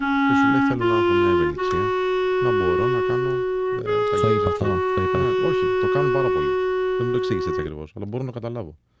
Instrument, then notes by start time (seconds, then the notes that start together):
clarinet
0.00 C#4
0.77 F4
1.55 F#4
3.83 G#4
4.60 F#4